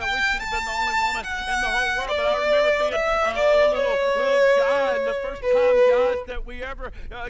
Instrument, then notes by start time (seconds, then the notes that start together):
violin
0.00 G5
0.39 A5
1.23 F#5
2.07 D5
2.91 E5
3.35 D5
3.75 C#5
5.42 B4